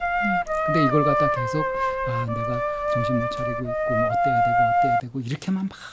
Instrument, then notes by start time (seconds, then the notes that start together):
flute
0.00 F5
0.45 D#5
0.90 D5
1.35 C5
2.26 D5
3.64 D#5
4.09 F5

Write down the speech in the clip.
네, 근데 이걸 갖다 계속 아 내가 정신 못 차리고 있고 뭐 어때야 되고 어때야 되고 이렇게만 막